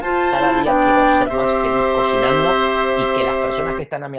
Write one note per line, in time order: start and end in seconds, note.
0.00 0.63 F4
0.00 0.35 F4
0.00 0.64 C5
0.00 0.64 A5
0.36 0.66 E4
0.64 1.27 B3
0.64 1.29 D4
0.64 1.27 D5
0.64 1.24 G5
1.24 3.81 C4
1.24 3.82 G4
1.24 3.81 C5
1.24 3.77 E5